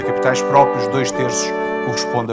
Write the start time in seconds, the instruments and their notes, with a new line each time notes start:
0.00 tuba G3, trombone B3, horn D4, trumpet G4
1.12 tuba F#3, trombone A3, trumpet D5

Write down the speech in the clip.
a capitais próprios, dois terços corresponde